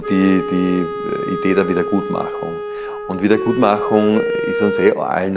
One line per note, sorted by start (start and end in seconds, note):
0.01 3.28 G#4
3.28 3.69 F#4
3.70 4.11 G#4
4.11 4.93 A#4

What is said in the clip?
die, die Idee der Wiedergutmachung. Und Wiedergutmachung ist uns eh allen